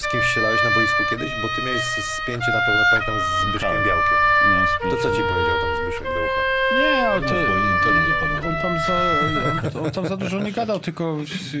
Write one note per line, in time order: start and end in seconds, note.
0.02 1.17 D5
1.17 2.37 D#5
2.39 2.99 F5
2.99 3.59 D#5
3.61 4.80 D5
4.80 6.00 A#4
6.03 7.21 C5
7.21 8.41 D5
8.41 9.61 E5